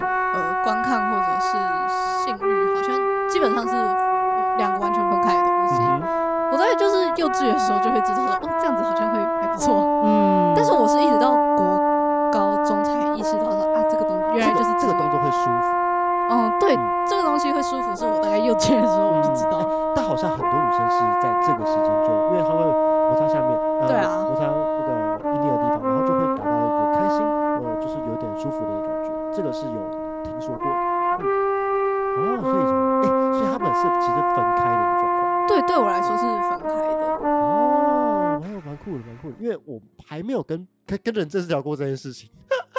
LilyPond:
\new Staff \with { instrumentName = "trombone" } { \time 4/4 \tempo 4 = 50 fis'2 g'4 fis'4 | f'4 e'4 fis'4 e'4 | d'2. dis'4 | f'2. dis'4~ |
dis'4 f'4 dis'2~ | dis'4 d'8 c'8 d'4 dis'4~ | dis'4. f'8 g'4 c'4 | f'2~ f'8 dis'8 d'4 | }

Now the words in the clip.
呃观看或者是性欲，好像基本上是两个完全分开的东西。嗯，我大概就是幼稚园的时候就会知道说，哦，这样子好像会还不错。嗯但是我是一直到国高中才意识到说，啊，这个东原来就是这个动作会舒服，嗯，对，嗯这个东西会舒服，是我大概幼稚园的时候我就知道了。但好像很多女生是在这个时间就，因为她会摩擦下面，呃、对啊摩擦那个阴蒂的地方，然后就会达到一个开心，呃，就是有点舒服的感觉。这个是有听说过的，嗯。哦，所以从哎、所以他们是其实分开的一个状况。对，对我来说是分开的。哦，蛮有蛮酷的，蛮酷的，因为我还没有跟跟跟人正式聊过这件事情，